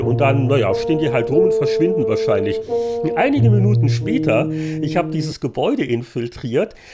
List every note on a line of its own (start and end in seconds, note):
0.00 0.65 A#2
0.68 1.31 A#3
1.31 2.64 A3
2.68 3.35 A#3
3.36 4.00 A#2
4.00 5.32 D#3